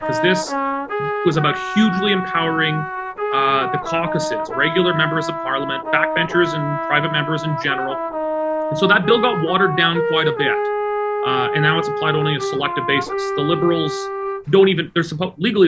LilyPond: \new Staff \with { instrumentName = "trombone" } { \time 4/4 \tempo 4 = 133 dis'4 cis'4 gis'4 fis'4~ | fis'2. gis'4 | fis'8 e'8 dis'4 e'2~ | e'4 dis'4 e'2~ |
e'4 fis'8 e'8 dis'2 | gis'4 fis'4 ais'4 gis'4~ | gis'2.~ gis'8 g'8 | f'4 g'2. | }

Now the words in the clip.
because this was about hugely empowering uh, the caucuses, regular members of parliament, backbenchers, and private members in general. And so that bill got watered down quite a bit. Uh, and now it's applied only a selective basis. The liberals don't even they're supposed legally